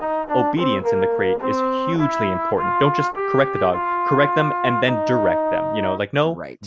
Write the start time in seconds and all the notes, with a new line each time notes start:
0.00 D#4
0.27 D4
0.58 C4
0.82 A#3
1.40 C4
1.99 E4
2.57 F4
3.15 G4
3.72 F4
4.85 D#4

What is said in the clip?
obedience in the crate is hugely important. Don't just correct the dog, correct them and then direct them. You know, like no Right.